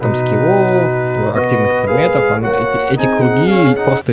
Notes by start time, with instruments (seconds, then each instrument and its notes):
0.00 tuba B2, trombone D#4, horn F#4, trumpet B4
1.32 tuba B3, trombone F#4, horn B4, trumpet D#5
1.87 tuba A#3, trombone G#4, trumpet F5
2.15 tuba G#3
2.40 tuba A#3, trombone F#4, horn C#5, trumpet F#5
2.95 tuba C4, trombone D#4, horn G#4, trumpet G#5
3.21 trumpet F#5
3.48 trombone C#4, tuba C#4, trumpet F5
3.75 trombone D#4, trumpet F#5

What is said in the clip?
там скиллов, активных предметов, он- эти, эти круги просто